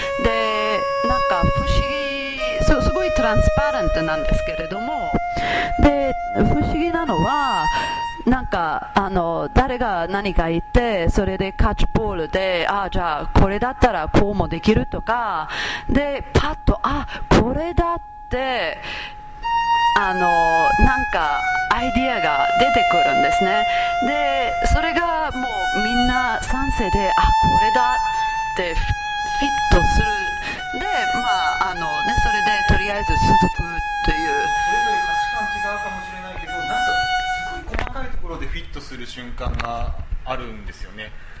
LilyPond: \new Staff \with { instrumentName = "violin" } { \time 4/4 \tempo 4 = 51 cis''2 dis''2 | f''2 ais''4 gis''4~ | gis''1~ | gis''1~ |
gis''8 ais''8 gis''4 fis''8 f''4.~ | f''4. fis''4 a''4.~ | a''8 gis''4. fis''4 gis''4 | a''8 gis''2~ gis''8 fis''4 | }